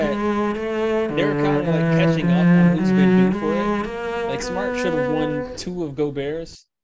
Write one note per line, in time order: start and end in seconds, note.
0.00 0.55 G#3
0.55 1.09 A3
1.09 1.64 D3
1.64 2.19 E3
2.21 2.77 F3
2.78 3.31 F#3
3.31 3.84 G#3
3.84 4.40 A#3
4.42 5.53 B3